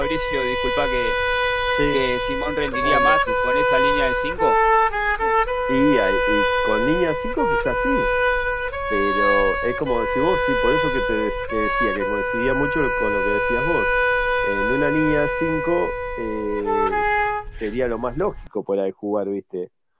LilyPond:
\new Staff \with { instrumentName = "oboe" } { \time 4/4 \tempo 4 = 110 b'1~ | b'4 cis''4 b'2 | a'4 gis'8 a'8 b'2~ | b'4. ais'8 b'2 |
cis''2 b'2~ | b'4 cis''4 b'2~ | b'1~ | b'2~ b'8 a'8 gis'4 | }